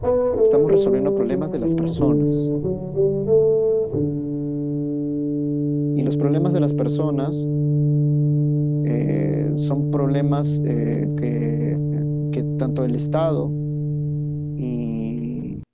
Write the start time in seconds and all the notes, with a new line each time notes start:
0.03 B3
0.36 A3
0.67 G3
1.30 F#3
1.60 E3
1.99 D3
2.63 F#3
2.95 G3
3.26 A3
3.92 D3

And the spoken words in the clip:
estamos resolviendo problemas de las personas. Y los problemas de las personas eh, son problemas eh, que, que tanto el Estado y,